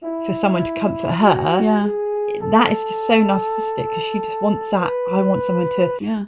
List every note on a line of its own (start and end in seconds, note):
0.02 1.21 E4
1.21 1.80 F#4
1.80 2.40 G#4
2.41 4.79 A4
4.79 5.99 B4